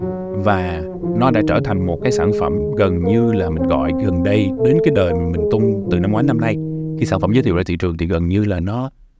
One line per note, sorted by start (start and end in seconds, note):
0.00 1.00 F#3
1.02 1.27 F3
1.27 1.52 D#3
1.52 1.99 C#3
1.99 3.01 G#3
3.03 3.53 A#3
3.57 4.57 C4
4.57 5.07 A3
5.07 5.33 A#3
5.35 5.58 G#3
5.58 5.84 G3
5.86 6.10 F3
6.10 7.62 D#3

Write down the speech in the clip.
Và nó đã trở thành một cái sản phẩm gần như là mình gọi gần đây đến cái đời mình tung từ năm ngoái năm nay. Khi sản phẩm giới thiệu ra thị trường thì gần như là nó